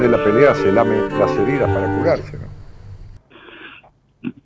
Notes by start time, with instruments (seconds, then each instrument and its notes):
0.00 tuba F#3, cello D4, clarinet A4, flute D5
0.29 tuba D3
0.56 tuba G3, flute A#4
0.81 clarinet G4
1.08 tuba D3, cello C4, clarinet F#4, flute A4
1.35 cello A#3, flute G4
1.61 tuba G2, clarinet D4